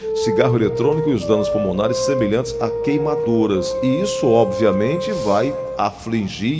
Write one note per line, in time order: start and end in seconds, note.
0.00 0.58 A4
0.58 1.16 A#4
1.19 1.73 D5
1.73 2.32 C5
2.35 3.52 A#4
3.52 5.85 C5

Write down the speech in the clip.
cigarro eletrônico e os danos pulmonares semelhantes a queimaduras. E isso, obviamente, vai afligir